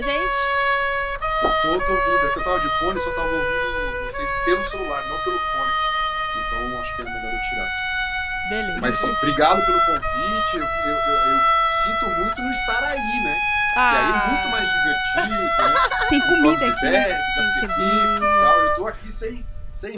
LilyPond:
\new Staff \with { instrumentName = "oboe" } { \time 4/4 \tempo 4 = 102 cis''2 dis''4 cis''4 | dis''4 b'2 cis''4 | dis''1 | fis''2. dis''4 |
e''4 dis''4 e''2~ | e''4 fis''4 gis''2 | fis''2 e''4 fis''4 | e''8 fis''16 g''16 fis''4 e''4 d''4 | }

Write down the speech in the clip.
gente? Tô, tô ouvindo. É que eu tava de fone só tava ouvindo vocês pelo celular, não pelo fone. Então acho que é melhor eu tirar aqui. Beleza. Mas obrigado pelo convite. Eu, eu, eu, eu sinto muito não estar aí, né? Ah. E aí é muito mais divertido, né? Tem comida aqui. bebes, Tem equipes e cerveja. tal. Eu tô aqui sem, sem